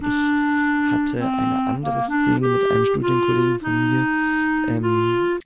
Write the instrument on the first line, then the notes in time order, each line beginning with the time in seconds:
clarinet
0.01 D4
1.18 C4
1.82 A#3
2.08 D4
2.40 G4
3.00 F4
3.60 D#4
4.79 F4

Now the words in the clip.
Ich hatte eine andere Szene mit einem Studienkollegen von mir, ähm,